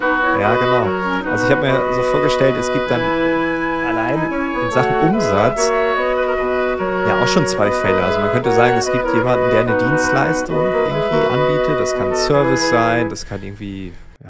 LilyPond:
<<
  \new Staff \with { instrumentName = "flute" } { \time 4/4 \tempo 4 = 146 b'8 cis''8 dis''4 cis''4 b'4 | dis''2. gis''4~ | gis''2.~ gis''8 fis''8~ | fis''8 e''2 dis''4.~ |
dis''8 cis''2 dis''4 e''8~ | e''8 fis''4 dis''8 cis''8 dis''4 b'8~ | b'4. dis''4 e''4 dis''8~ | dis''2 b'2 | }
  \new Staff \with { instrumentName = "oboe" } { \time 4/4 fis'4 b'4 ais'4 fis'4 | b'1~ | b'2~ b'8 cis''4.~ | cis''8 b'4 cis''4. b'16 ais'16 b'8~ |
b'8 ais'2 b'4.~ | b'8 cis''4 b'8 ais'8 b'4 fis'8~ | fis'4. b'2~ b'8~ | b'4. a'8 gis'2 | }
  \new Staff \with { instrumentName = "clarinet" } { \time 4/4 dis'8 e'8 fis'4. cis'8 dis'4 | fis'2. e'4~ | e'2.~ e'8 fis'8~ | fis'8 gis'4 fis'2~ fis'8~ |
fis'2.~ fis'8 gis'8~ | gis'8 fis'4. e'8 fis'4 dis'8~ | dis'4. fis'4 gis'8 fis'4~ | fis'2 e'2 | }
  \new Staff \with { instrumentName = "bassoon" } { \time 4/4 b2 fis4 b,4 | b2 b,4 e4~ | e4. e'8 dis'8 cis'8 b8 a8~ | a8 gis4 ais4 b4 b,8~ |
b,8 fis2 b8 ais8 gis8~ | gis8 ais4 b2 b,8~ | b,4. b8 ais8 gis8 ais8 b8~ | b4 b,4 e2 | }
>>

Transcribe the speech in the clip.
Ja, genau. Also ich habe mir so vorgestellt, es gibt dann äh, allein in Sachen Umsatz ja auch schon zwei Fälle. Also man könnte sagen, es gibt jemanden, der eine Dienstleistung irgendwie anbietet. Das kann Service sein, das kann irgendwie ja,